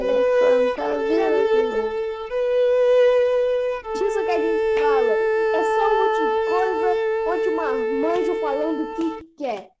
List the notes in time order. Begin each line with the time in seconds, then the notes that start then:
0.00 B4
0.78 A4
2.29 B4
3.82 A4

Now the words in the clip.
elefanta, Vila, Vilu. Isso que a gente fala. É só um monte de coisa, um monte de marmanjo falando o que quer.